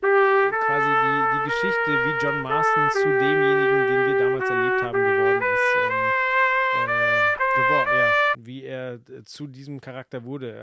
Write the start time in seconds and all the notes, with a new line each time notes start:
0.02 G4
0.51 A4
1.48 A#4
2.49 A4
2.94 G4
4.39 F#4
4.93 G4
5.40 B4
5.89 C5
6.87 D5
7.39 C5
7.85 D5